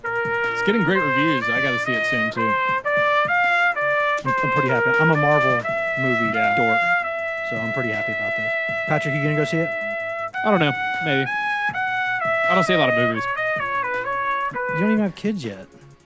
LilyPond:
\new Staff \with { instrumentName = "trumpet" } { \time 4/4 \tempo 4 = 128 ais'2 c''4 d''4 | dis''4 c''4 d''4 f''4 | d''4 c''4 ais'4 d''4 | e''4. f''4. e''4~ |
e''1~ | e''2 fis''2 | gis''4 fis''4 e''4 dis''4 | cis''8 dis''8 cis''8 b'8 cis''4 b'4 | }